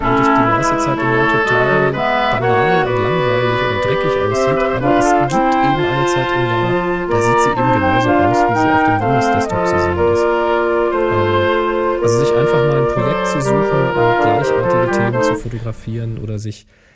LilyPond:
<<
  \new Staff \with { instrumentName = "flute" } { \time 4/4 \tempo 4 = 125 a'4 b'4 cis''4 dis''4 | e''4 fis''4 d''2~ | d''4 e''4 f''4 g''4 | a''2~ a''8. ais''4 a''16~ |
a''16 g''8 f''4 g''4 f''4 dis''16~ | dis''8. d''2 c''4~ c''16~ | c''4 d''2.~ | d''4 f''4 c''4 ais'8 c''8 | }
  \new Staff \with { instrumentName = "oboe" } { \time 4/4 e'2 a'2 | b'4 cis''4 b'2~ | b'4 c''8 b'16 c''16 b'8 a'8 c''4~ | c''2~ c''8. d''4 c''16~ |
c''4~ c''16 ais'4. c''4 a'16~ | a'8. ais'2 c''4~ c''16~ | c''4 ais'2 c''4 | ais'2~ ais'8 a'8 g'8 c''8 | }
  \new Staff \with { instrumentName = "clarinet" } { \time 4/4 cis'4 e'2 fis'4 | b4 fis'2. | g'2 f'4 e'4 | f'2.~ f'8. dis'16~ |
dis'8. f'4 dis'4 c'4 f'16~ | f'1~ | f'2. a'4 | g'4 f'4 g'8 f'4 dis'8 | }
  \new Staff \with { instrumentName = "bassoon" } { \time 4/4 a4 gis4 a4 gis8 fis8 | gis4 ais4 b2~ | b4 c'4 d'4 c'4 | f'4.~ f'16 f4 ais4 c'16~ |
c'8. d'4 dis'4 a4 f16~ | f8. ais2 a4~ a16~ | a4 ais2 fis4 | g8 f8 dis8 d8 dis8 f8 g8 a8 | }
>>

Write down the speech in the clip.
eigentlich die meiste Zeit im Jahr total banal und langweilig oder dreckig aussieht, aber es gibt eben eine Zeit im Jahr, da sieht sie eben genauso aus, wie sie auf dem Windows-Desktop zu sehen ist. Ähm, also sich einfach mal ein Projekt zu suchen und gleichartige Themen zu fotografieren oder sich